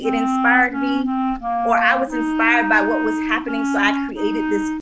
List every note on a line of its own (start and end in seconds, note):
0.00 0.68 C4
0.69 1.03 C#4
1.03 1.37 C4
1.39 2.07 A#3
2.07 3.43 D#4
3.43 4.11 C#4
4.13 4.80 D#4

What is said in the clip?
it inspired me, or I was inspired by what was happening, so I created this